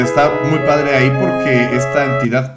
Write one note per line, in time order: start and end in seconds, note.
0.00 0.28 E4
0.00 2.25 G#4
0.00 0.56 B4
0.00 1.12 E5
0.29 0.58 D#4
0.58 1.15 C#4
0.58 1.13 C#5
1.12 1.68 C4
1.12 1.67 D#5
1.12 1.69 G#5
1.67 2.25 C#4
1.67 2.24 C#5
1.67 2.25 E5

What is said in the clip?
está muy padre ahí porque esta entidad